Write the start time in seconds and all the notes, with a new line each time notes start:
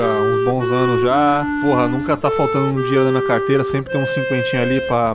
0.00 G4
0.57 F#4
1.09 D4
2.21 A4
2.73 G4
3.86 C5